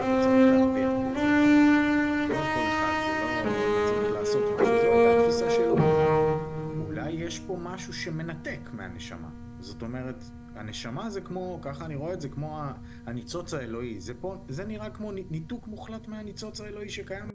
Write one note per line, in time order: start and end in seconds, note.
0.00 1.15 C4
1.15 2.30 D4
2.32 3.45 D#4
3.45 4.60 G#3
4.63 5.77 A#3
5.77 6.93 D#3
6.93 17.30 A#3